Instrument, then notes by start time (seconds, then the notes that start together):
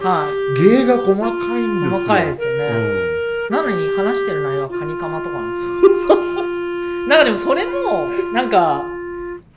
clarinet
0.00 G4
1.20 F4
2.37 A#4
3.50 G4
4.68 F4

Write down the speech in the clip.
は芸が細かいんですよ。細かいですよね。うん、い、なのに話してる内容はカニカマとかなんですよ。そうそうなんかでもそれもなんか